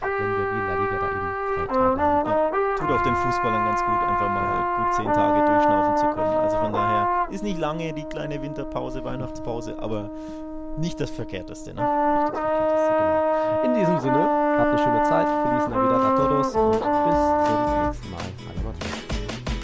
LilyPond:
\new Staff \with { instrumentName = "trombone" } { \time 4/4 \tempo 4 = 107 g'2. c'8 d'8 | dis'8 g'8 f'2.~ | f'4 d'2 dis'4 | f'4 dis'2.~ |
dis'1~ | dis'4 d'4 dis'2~ | dis'4 d'2. | c'4. a8 d'2 | }